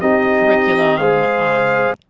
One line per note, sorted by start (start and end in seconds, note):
0.00 0.98 C4
0.00 0.98 D#4
0.00 0.97 G4
0.00 0.97 D#5
0.97 1.94 G#3
0.97 1.94 G#4
0.97 1.94 C5
0.97 1.93 F5